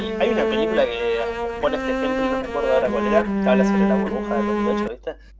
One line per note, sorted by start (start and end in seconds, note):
0.00 0.81 A3
0.81 1.63 A#3
1.64 2.44 C4
2.44 2.85 A#3
2.86 3.25 G#3
3.25 4.06 G3
4.08 4.88 G#3